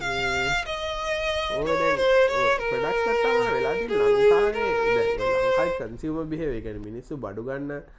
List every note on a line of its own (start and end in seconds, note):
0.00 0.65 F5
0.65 1.62 D#5
1.66 1.97 C#5
1.97 2.28 C5
2.28 2.58 C#5
2.58 3.87 A#4
3.88 4.52 G#4
4.53 5.17 A#4
5.18 5.83 C5